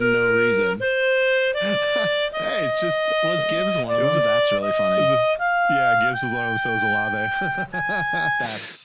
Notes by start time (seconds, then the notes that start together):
0.00 A#4
0.79 C5
1.54 D5
2.31 D#5
3.87 D5
4.60 D#5
5.38 F5
6.13 G5
7.71 G#5